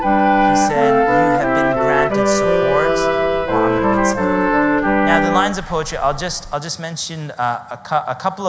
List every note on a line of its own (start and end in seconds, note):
0.00 0.72 G3
0.00 0.71 D4
0.00 0.68 B4
0.00 0.71 G5
0.68 1.05 A3
0.68 1.06 C4
0.68 1.37 A4
0.68 1.41 F5
1.05 1.39 B3
1.05 1.38 D4
1.38 2.08 C4
1.38 1.73 E4
1.38 1.75 G4
1.38 2.10 E5
1.74 2.09 F#4
1.74 2.09 A4
2.09 2.43 G3
2.09 3.46 G4
2.09 3.82 B4
2.09 2.79 D5
2.43 2.78 F3
2.79 3.48 E3
2.79 3.46 E5
3.46 3.81 A3
3.46 4.15 E4
3.46 4.84 C5
3.81 4.16 G3
3.81 3.96 A4
3.96 4.13 G4
4.16 4.50 F#3
4.16 5.54 D4
4.16 4.81 A4
4.50 4.84 D3
4.81 5.53 G3
4.81 5.50 G4
4.81 5.53 B4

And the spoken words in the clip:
He said, You have been granted support, O Amr bin Salim. Now, the lines of poetry, I'll just, I'll just mention uh, a, cu- a couple